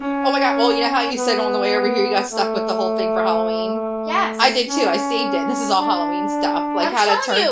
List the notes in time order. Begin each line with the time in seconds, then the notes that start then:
0.00 C#4
1.14 B3
2.29 A3
4.65 C#4
5.75 D4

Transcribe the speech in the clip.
Oh my god! Well, you know how you said on the way over here you got stuck with the whole thing for Halloween. Yes, I did too. I saved it. This is all Halloween stuff, like I'm how to turn you.